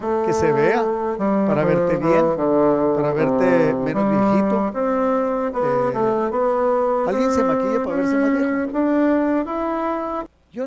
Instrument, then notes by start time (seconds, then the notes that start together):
bassoon
0.00 A3
1.18 G3
1.60 F3
2.01 E3
2.36 D3
3.16 C3
3.93 G3
4.73 C4
5.53 B3
5.93 A3
6.30 B3
7.11 C4
7.88 C#4
8.72 D4
9.45 E4